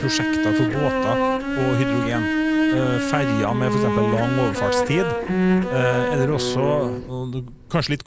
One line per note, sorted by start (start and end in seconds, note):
0.00 0.70 D#4
0.73 1.40 C4
1.40 2.10 C#4
2.11 2.78 D#4
2.78 3.48 C#4
3.49 4.18 G#3
4.19 4.54 C#4
4.54 4.87 B3
4.87 5.22 A#3
5.28 5.63 F#3
5.63 6.30 B3
6.30 7.00 B2